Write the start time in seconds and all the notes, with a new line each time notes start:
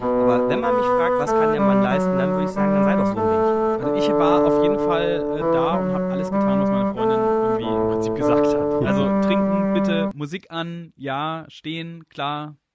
0.00 B2
0.61 B3
1.26 A3
1.56 G3
1.88 F#3
2.55 G3
3.15 A3
3.81 D3
5.38 E3
5.70 F#3
6.30 G3
6.96 A3
7.61 A2
8.18 D3
8.85 G3